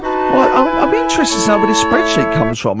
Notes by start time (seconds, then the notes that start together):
0.00 D#4 F#4 B4 A5
0.63 E4 G#5
1.27 A3 C#5 A5
1.91 E5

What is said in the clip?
Well, I'm, I'm interested to know where this spreadsheet comes from.